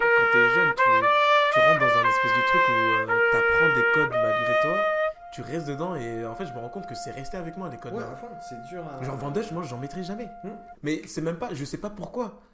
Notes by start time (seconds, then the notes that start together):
0.00 A#4
0.77 C5
1.01 D5
1.52 D#5
1.79 D5
2.03 C5
3.08 A#4
4.11 D#5
5.13 F5